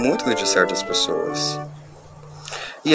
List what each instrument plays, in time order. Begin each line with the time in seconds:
0.00 tuba B3, trombone D4, horn D5, trumpet G5
0.23 tuba A3, horn C5, trumpet F5
0.42 tuba G3, horn B4, trumpet E5
0.83 tuba A3, trombone C#4, horn A4
1.07 trumpet D5
1.24 tuba D3, trombone F#4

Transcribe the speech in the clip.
muito de certas pessoas. E